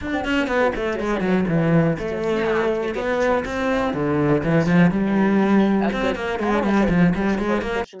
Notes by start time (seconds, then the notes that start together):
0.01 D4
0.25 C#4
0.47 B3
0.75 A3
0.99 G#3
1.20 F#3
1.48 E3
1.98 A3
2.95 B3
3.45 C4
3.93 D3
4.43 E3
4.66 F3
4.90 G3
5.92 C4
6.15 A#3
6.39 G#3
6.63 G3
6.89 F3
7.14 G3
7.38 G#3
7.61 A#3